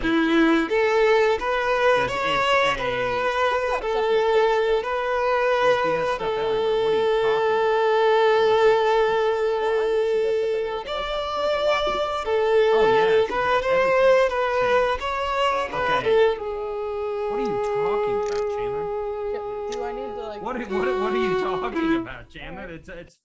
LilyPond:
\new Staff \with { instrumentName = "violin" } { \time 4/4 \tempo 4 = 87 e'4 a'4 b'4 cis''4 | b'4. a'4. b'4~ | b'4 a'2.~ | a'2.~ a'8. d''16~ |
d''4.~ d''16 a'4. b'8 c''16~ | c''8. b'4 cis''4 b'8 a'8 gis'16~ | gis'1~ | gis'2 fis'4. e'8 | }